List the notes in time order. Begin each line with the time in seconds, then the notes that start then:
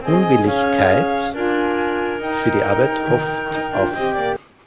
0.00 C4 G#4 D#5 G#5
0.45 C#4 C#5 F5
1.33 D4 F4 A#4 G#5
2.18 D#4 G5
3.07 D#3
3.52 D#4
3.71 D4 F4
3.93 C4 G4 D#5
4.13 A#3 D5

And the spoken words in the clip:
Unwilligkeit für die Arbeit hofft auf